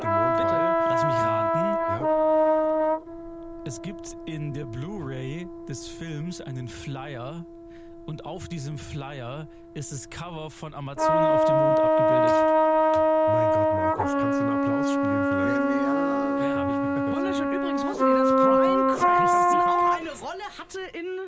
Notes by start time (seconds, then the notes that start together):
0.00 E4
2.00 D#4
2.99 E4
10.97 D#4
14.01 C#4
17.97 C4
19.00 F4